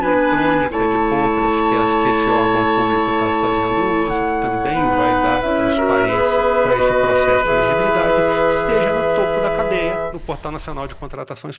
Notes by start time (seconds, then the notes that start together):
0.00 B3 D4 B4 G#5
0.69 A3 E4 C#5 A5
4.08 F#5
4.72 B3 D#4 B4
5.41 C#4 E4 E5
5.77 F#4 A#4
6.08 B3 G#4 B4
6.74 F#4 D#5
7.43 E3 G#4 E5